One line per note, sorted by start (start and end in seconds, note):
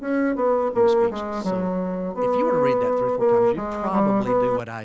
0.00 0.35 C#4
0.35 0.71 B3
0.74 1.09 A#3
1.10 1.43 G#3
1.43 2.14 F#3
2.14 3.18 B3
3.18 3.54 A#3
3.56 3.91 G#3
3.91 4.24 G3
4.24 4.59 B3